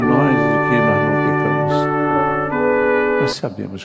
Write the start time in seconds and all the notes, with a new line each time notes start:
0.00 D3 D4 F#4 D5
1.66 D4 A4
2.11 C#4
2.50 B3 G#4 B4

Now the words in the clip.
nós de que nós não pecamos. Nós sabemos